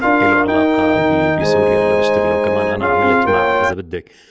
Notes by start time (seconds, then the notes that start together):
0.00 D4 F4 A#4 F5
0.47 D#4 G5
0.96 D#3
1.39 G#3 C5 G#5
2.78 C#4 F4 G#4 F5
3.01 C4
3.25 A#3 C#5 G5